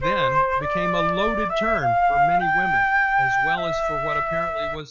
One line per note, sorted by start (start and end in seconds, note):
0.01 0.60 C5
0.60 1.49 D5
1.49 1.79 E5
1.81 2.39 F5
2.39 3.56 G5
3.56 4.76 E5